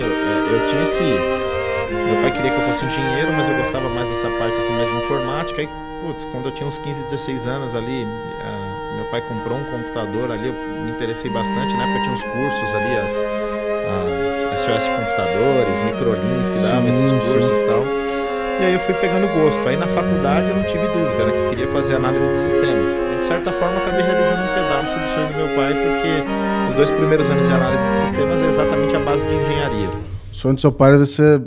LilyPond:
<<
  \new Staff \with { instrumentName = "violin" } { \time 4/4 \tempo 4 = 64 dis''2 f''4 g''4 | ais''2 g''2~ | g''1 | ais''4 gis''4 dis''4 f''4~ |
f''4 dis''2 f''4~ | f''4 dis''2 cis''4~ | cis''4 fis''2 f''4 | dis''4 cis''4 c''4 ais'4 | }
  \new Staff \with { instrumentName = "violin" } { \time 4/4 ais'4 c''4. ais'4 c''8 | d''2 ais'2~ | ais'1~ | ais'4 c''2 cis''4~ |
cis''2 c''4 cis''4~ | cis''2 c''4 gis'4~ | gis'4 cis''8 c''8 cis''8 dis''8 gis'4 | ais'8 g'8 gis'8 ais'8 gis'2 | }
  \new Staff \with { instrumentName = "viola" } { \time 4/4 g'2 f'8 d'8 dis'4 | f'2 dis'2~ | dis'1~ | dis'2 gis'2 |
ais'2 gis'2 | ais'2 gis'8 fis'8 f'4~ | f'2 dis'4 cis'4~ | cis'4 c'8 ais8 c'8 cis'8 dis'4 | }
  \new Staff \with { instrumentName = "cello" } { \time 4/4 dis'8 d'8 c'8 ais8 gis8 ais8 dis4 | ais2 dis2~ | dis2 dis'2 | g4 gis2 cis'8 c'8 |
ais8 gis8 fis4 gis4 cis'8 c'8 | ais8 gis8 fis4 gis4 cis4 | cis'8 c'8 ais8 gis8 ais8 c'8 cis'4 | g8 dis8 f8 g8 gis4 dis4 | }
>>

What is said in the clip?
eu, é, eu tinha esse... Meu pai queria que eu fosse engenheiro, mas eu gostava mais dessa parte, assim, mais de informática. Aí putz, quando eu tinha uns 15, 16 anos ali, meu pai comprou um computador ali, eu me interessei bastante. Na época tinha uns cursos ali, as, as SOS Computadores, Microlins, que davam sim, esses cursos e tal. E aí eu fui pegando gosto. Aí na faculdade eu não tive dúvida, né? Que queria fazer análise de sistemas. E de certa forma acabei realizando um pedaço do sonho do meu pai, porque os dois primeiros anos de análise de sistemas é exatamente a base de engenharia. O sonho do seu pai era você